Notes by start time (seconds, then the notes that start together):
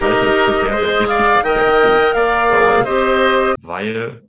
0.00 D#4 G4 A#4 D#5
0.69 G#3 G#4 C5
1.07 D5 F5
1.42 D#3 A#4 D#5 G5
2.13 A#3 D5 F5
2.49 G#4
2.84 C4 G4 C5 D#5